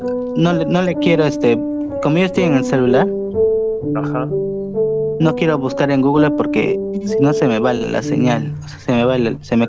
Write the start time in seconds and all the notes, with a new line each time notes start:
0.00 B3
0.48 C#4
0.94 D4
1.89 C#4
2.36 B3
2.86 G3
3.33 A3
3.82 D3
4.29 G3
4.74 A3
5.20 B3
5.66 C#4
6.15 D4
6.63 G3
7.07 A3
8.01 D3